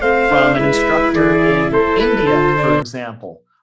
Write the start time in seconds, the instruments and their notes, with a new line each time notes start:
0.00 tuba A3, viola C4, violin C5, trumpet F5
0.29 viola D4
0.55 tuba G#3, viola E4, violin B4, trumpet E5
1.11 tuba E3, violin G#4, trumpet D5
1.70 tuba A3, violin A4, trumpet C5
1.99 trumpet B4
2.25 tuba D3, viola F4, trumpet C5
2.56 viola D4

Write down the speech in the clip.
from an instructor in India, for example,